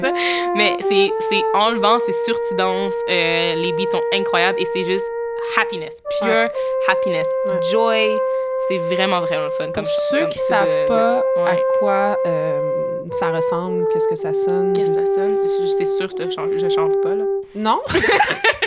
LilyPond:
\new Staff \with { instrumentName = "horn" } { \time 4/4 \tempo 4 = 110 f'4. g'8 a'4 ais'4~ | ais'1~ | ais'2. d''4 | c''1~ |
c''2 d''4 c''4~ | c''1 | b'4 a'4 g'2~ | g'4. fis'8 g'2 | }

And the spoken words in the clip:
ça. Mais c'est enlevant, c'est sûr, tu danses. euh, les beats sont incroyables et c'est juste happiness, pure Ouais. happiness, joy. C'est vraiment, vraiment fun. Pour comme ceux comme qui savent de- pas à ouais. quoi euh, ça ressemble, qu'est-ce que ça sonne. Qu'est-ce que ça sonne? Je- C'est sûr, chan- je chante pas, là. Non?